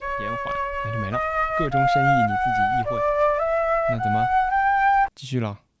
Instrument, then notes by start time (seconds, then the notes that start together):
flute
0.00 C#5
1.11 D#5
1.70 F5
2.27 F#5
2.85 D5
3.39 E5
3.97 F#5
4.50 G5